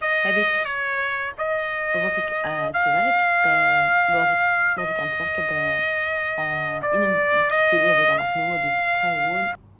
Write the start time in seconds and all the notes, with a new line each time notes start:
0.01 D#5
0.64 C#5
1.38 D#5
2.73 F5
4.77 D#5
6.82 D5
7.50 D#5
8.18 F5